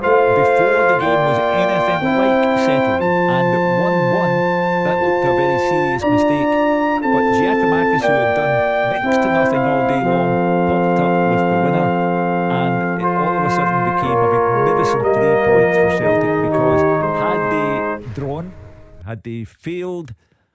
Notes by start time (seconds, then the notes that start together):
0.00 A3 F4 C5 F5
1.00 A#3 D5 G5
2.01 C4 E4 C5
2.99 F3 F4 A5
5.01 F4
6.00 D4 D5 A#5
7.01 C4 A4 A5
8.00 A#3 D5 G5
9.02 C4 E4 C5
9.53 F5
10.00 F3 C4 A4
13.00 F4 C5
14.00 A#3 A#4 C#5
14.52 G#3
15.01 G3 A#3 D#5
15.52 F3
16.00 D#3 D#4 G#4
16.50 G4 C#5
16.99 G#3 G#4 C5